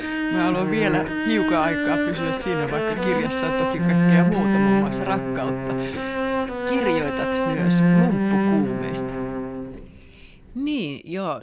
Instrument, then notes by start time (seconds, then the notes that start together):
cello
0.00 D#4
0.52 D#3
1.07 D#4
1.59 D4
2.16 C4
2.41 A#3
2.70 A3
2.97 B3
3.23 C4
3.77 F3
4.34 G3
4.85 C3
5.95 C4
6.48 B3
7.03 C4
7.57 F3
8.09 G3
8.63 C3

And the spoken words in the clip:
mä haluan vielä hiukan aikaa pysyä siinä, vaikka mm-hmm. kirjassa on toki kaikkea muuta, muun muassa rakkautta. Kirjoitat myös lumppukuumeista. Niin, joo.